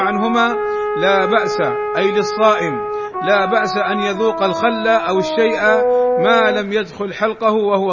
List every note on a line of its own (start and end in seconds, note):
0.00 0.49 F#4
0.49 3.11 G#4
3.13 4.12 F#4
4.12 5.12 E4
5.12 5.62 D#4
5.62 6.62 B3